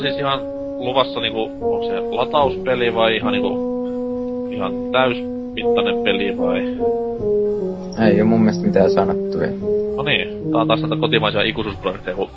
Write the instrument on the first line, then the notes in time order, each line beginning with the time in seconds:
tuba
0.00 C#4
1.61 A#3
2.41 F#3
3.21 B3
5.60 A#3
6.37 B3
6.79 A#3
7.19 G#3
7.58 F#3
8.01 F3
8.80 G3
9.61 G#3
10.41 D#3